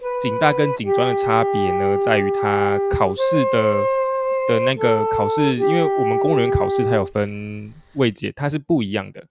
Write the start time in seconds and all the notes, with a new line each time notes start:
0.00 B4
0.82 G4
3.17 C5
4.75 A4
5.54 G4